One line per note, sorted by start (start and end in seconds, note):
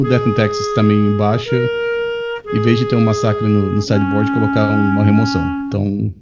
0.02 1.45 G#4
1.45 2.41 A#4
2.44 3.87 G#4
3.87 5.78 C#4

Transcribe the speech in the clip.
o Death in Texas também baixa, em vez de ter um massacre no, no sideboard, colocar uma remoção. Então